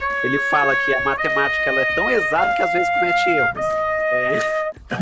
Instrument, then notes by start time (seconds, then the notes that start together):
trumpet
0.00 C#5
1.17 D#5
2.37 F5
3.55 D#5